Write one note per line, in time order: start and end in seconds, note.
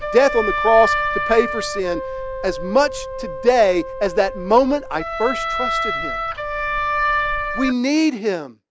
0.00 1.82 D5
1.82 4.98 C5
4.98 6.34 E5
6.36 7.72 D5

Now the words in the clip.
death on the cross to pay for sin, as much today as that moment I first trusted him. We need him.